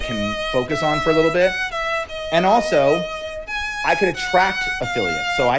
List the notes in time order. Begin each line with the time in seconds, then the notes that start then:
0.00 D#5
0.69 E5
1.39 F#5
1.71 E5
2.08 D#5
3.46 G#5
4.13 F#5
4.82 F5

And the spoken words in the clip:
can focus on for a little bit. And also, I could attract affiliates. So I